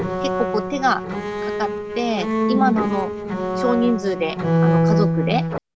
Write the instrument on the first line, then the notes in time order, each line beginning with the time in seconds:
double bass
0.00 F#3
1.12 G#3
2.22 A3
2.79 G#3
3.30 F#3
4.42 E3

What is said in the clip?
結構こう手がかかって、今のあの、少人数で、あの、家族で